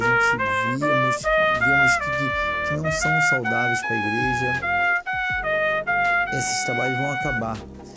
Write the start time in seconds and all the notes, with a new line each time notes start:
0.00 A#4
0.38 C5
0.81 D5
1.23 D#5
1.60 F5
2.00 D5
2.83 D#5
3.00 F5
3.43 F#5
3.82 G#5
4.61 F5
5.05 F#5
5.43 D#5
5.86 F5
6.26 F#5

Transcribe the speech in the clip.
gente víamos, víamos que, que, que não são saudáveis para a igreja, esses trabalhos vão acabar.